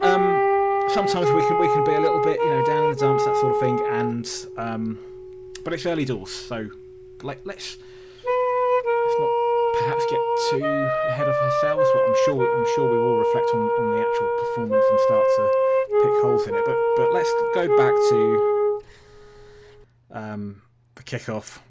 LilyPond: \new Staff \with { instrumentName = "saxophone" } { \time 4/4 \tempo 4 = 102 g'2 gis'2 | ais'4 gis'2 fis'4~ | fis'1~ | fis'2 b'4 ais'4~ |
ais'2 dis''4 d''4 | c''4 ais'2.~ | ais'4 c''2 gis'4 | ais'2 gis'2 | }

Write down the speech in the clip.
Um, sometimes we can we can be a little bit you know down in the dumps that sort of thing, and um, but it's early doors, so like let's let's not perhaps get too ahead of ourselves. But I'm sure I'm sure we will reflect on, on the actual performance and start to pick holes in it. But but let's go back to um, the kickoff.